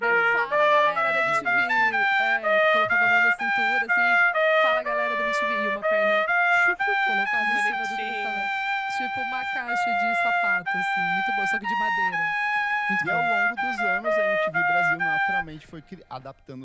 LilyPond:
\new Staff \with { instrumentName = "trumpet" } { \time 4/4 \tempo 4 = 124 ais'4 d''4 e''4 f''8 a''8 | g''4 dis''4 f''4 g''4 | f''4 dis''4 d''2 | dis''4 f''4 g''4 gis''4 |
g''1 | f''2 g''2 | ais''4 gis''2 f''4 | g''8 f''8 dis''4 f''4 g''4 | }